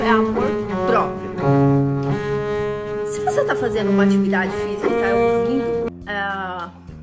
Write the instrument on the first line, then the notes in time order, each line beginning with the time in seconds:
double bass
0.00 A3
0.39 G#3
0.71 F#3
1.41 C#3
2.09 G#3
3.79 G3
4.49 G#3
4.86 A#3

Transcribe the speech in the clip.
é amor próprio. Se você está fazendo uma atividade física e está ouvindo uh,